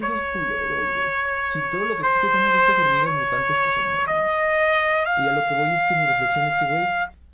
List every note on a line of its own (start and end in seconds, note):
0.01 2.02 C#5
2.02 3.04 C5
3.04 4.06 C#5
4.07 5.05 D#5
5.05 7.08 F5